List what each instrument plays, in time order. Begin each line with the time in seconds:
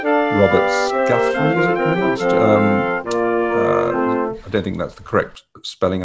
0.00 bassoon D4, saxophone A4, clarinet D5, trumpet F5
0.47 bassoon B3, saxophone G4
0.88 bassoon C4, clarinet C5, trumpet E5
1.12 bassoon A#3
1.33 bassoon A3, saxophone C4, trumpet F5
1.52 bassoon F3, saxophone F4, clarinet A#4
1.66 clarinet A4
1.75 bassoon C4, clarinet A#4, trumpet G5
1.95 bassoon C3, saxophone E4, clarinet G4
2.16 bassoon F3, saxophone C4, clarinet A4, trumpet F5
3.03 bassoon A#2, saxophone A#3, clarinet F4, trumpet D5
3.49 bassoon A#3
3.88 bassoon A3, saxophone C4, trumpet C5